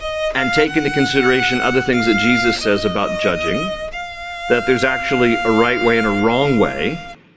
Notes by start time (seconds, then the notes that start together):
0.00 D#5
0.34 F5
0.66 F#5
1.92 F5
2.60 D#5
3.92 F5